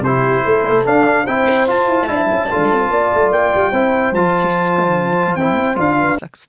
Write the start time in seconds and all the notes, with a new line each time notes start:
0.00 C3 E4 G4 C5
0.43 A3 A4
0.85 D4 F5
1.24 C4 E4 C5 G5
1.67 F4 A5
1.87 E4
2.07 D4 E4 E5
2.31 C#4
2.48 D4 F4 A4
2.71 C4
2.89 A#3 D5
3.14 A3
3.31 A#3 G5
3.54 G3
3.71 C4 E4 C5
4.12 F3 F4 A5
5.35 C4 E4 G5
5.75 D4 F4 F5
5.98 B4